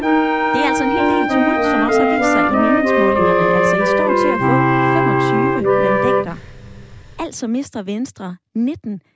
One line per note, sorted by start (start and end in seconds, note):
0.00 0.94 D#4
0.00 0.95 D#4
0.00 1.26 A#4
0.00 1.88 G5
0.95 1.27 D4
0.95 1.26 F4
1.26 1.55 C4
1.26 1.58 D#4
1.26 2.19 D#5
1.55 1.86 A#3
1.55 1.90 D4
1.87 2.17 A3
1.87 2.19 C4
1.87 2.50 F5
2.17 2.48 B3
2.17 2.51 D4
2.17 2.82 D5
2.49 3.12 C4
2.49 2.83 D#4
2.49 3.14 D#5
2.83 3.15 G4
2.83 3.76 C5
3.14 3.79 F3
3.14 3.75 G#4
3.14 4.08 D5
3.75 4.39 G3
3.75 4.05 G4
3.75 4.36 B4
4.05 4.36 F4
4.05 5.64 C5
4.36 5.60 C3
4.36 5.63 E4
4.36 5.61 G4
5.60 6.23 G3
5.60 6.27 G4
5.60 6.26 B4
5.60 6.26 D5